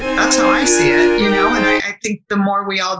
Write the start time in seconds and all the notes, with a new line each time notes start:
0.00 C4 D#4 C5 G#5
0.59 D4 F4 A#4
1.20 D#4 G4 G5
1.52 G#4 C5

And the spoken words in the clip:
That's how I see it, you know, and I, I, think the more we all